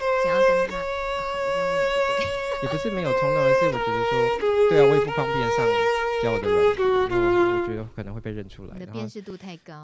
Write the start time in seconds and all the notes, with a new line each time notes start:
0.00 C5
0.69 C#5
3.04 C5
3.72 A#4
4.40 G#4
5.07 A#4
6.43 G#4
6.77 F#4
7.09 F4